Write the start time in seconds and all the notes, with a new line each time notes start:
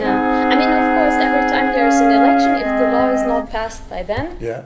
0.00 C4 D#4 G#4 F#5
1.73 C#4 F5
2.58 G#3 C4 D#5